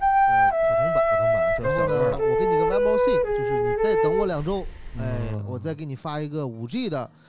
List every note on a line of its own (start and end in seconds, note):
0.00 0.51 G5
0.51 1.59 E5
1.63 1.86 C5
1.86 2.14 B4
2.18 2.71 A4
2.71 3.23 B4
3.23 3.77 G#4
3.77 4.31 A4